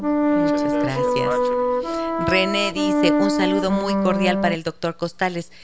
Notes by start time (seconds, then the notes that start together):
0.00 D4
0.93 B3
1.82 E4
2.74 D4
3.67 G3